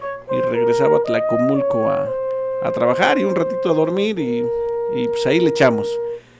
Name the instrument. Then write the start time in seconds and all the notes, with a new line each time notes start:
horn
0.00 C#5
0.27 C5
0.53 A#4
1.05 D#5
1.55 C#5
2.06 C5
4.15 A#4